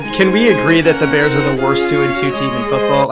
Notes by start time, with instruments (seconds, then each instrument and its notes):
0.00 cello G#3, viola D#4, violin G#5
0.09 violin C5
0.80 cello A#3, viola C#4, violin A#4 F#5
1.17 cello C4, viola D#4
1.55 cello C#4, viola F4, violin G#4 F5
1.94 violin C#5
2.14 viola F#4
2.30 cello G#3, viola G#4, violin D#5
2.73 violin C5